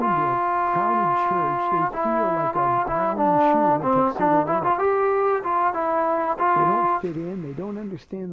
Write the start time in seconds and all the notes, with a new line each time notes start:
0.00 F4
1.93 E4
2.54 F4
2.87 E4
3.16 D4
3.82 C4
4.18 D4
4.46 E4
4.63 F4
4.78 G4
5.43 F4
5.73 E4
6.38 F4